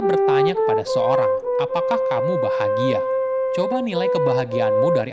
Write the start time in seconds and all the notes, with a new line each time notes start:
0.00 G4
0.54 A4
0.85 C5
1.42 B4
1.68 C5
3.91 B4
4.49 C5